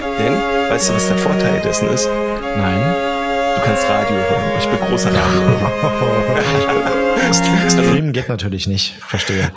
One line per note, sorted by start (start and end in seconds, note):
0.00 0.80 C#4
0.00 0.80 G#4
0.00 1.60 C#5
0.00 0.81 F5
0.80 1.59 F#3
0.80 1.60 A#4
0.80 2.41 D#5
1.59 2.39 G#3
1.59 4.00 G#4
1.59 2.41 C5
2.39 3.59 C#4
2.39 5.61 C#5
2.39 4.80 F5
3.62 4.01 C4
4.01 4.40 A#3
4.01 5.59 A#4
4.40 4.79 G#3
4.79 5.60 F#3
4.79 6.40 D#5
5.59 6.42 G#3
5.59 7.19 G#4
5.59 6.41 C5
6.43 7.21 C#4
6.43 6.83 C#5
6.43 8.00 F5
6.83 7.20 C5
7.19 8.00 F3
7.19 7.59 C#4
7.19 7.60 A#4
7.60 8.00 C4
7.60 8.00 G#4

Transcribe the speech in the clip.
Denn, weißt du, was der Vorteil dessen ist? Nein du kannst Radio hören. Ich bin großer Radiohörer. also, Streamen geht natürlich nicht, verstehe.